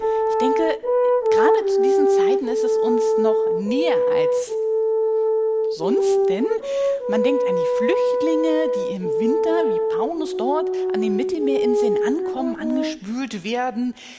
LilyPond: \new Staff \with { instrumentName = "horn" } { \time 4/4 \tempo 4 = 148 a'2 b'4 a'4 | g'2 a'2~ | a'4 b'2 a'4~ | a'2~ a'16 g'4. a'16~ |
a'16 cis''4 b'2~ b'8.~ | b'2~ b'16 a'4.~ a'16~ | a'4 fis'2. | gis'2 fis'8 e'8 dis'4 | }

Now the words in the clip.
Ich denke, gerade zu diesen Zeiten ist es uns noch näher als sonst, denn man denkt an die Flüchtlinge, die im Winter, wie Paulus dort, an den Mittelmeerinseln ankommen, angespült werden,